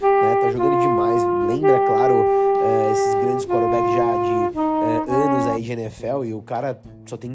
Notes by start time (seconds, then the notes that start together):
0.00 G4
0.54 F4
1.59 G4
3.44 F4
4.53 D#4
5.05 C#4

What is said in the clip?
né? Tá jogando demais. Lembra, claro, esses grandes quarterbacks já de uh, anos aí de NFL e o cara só tem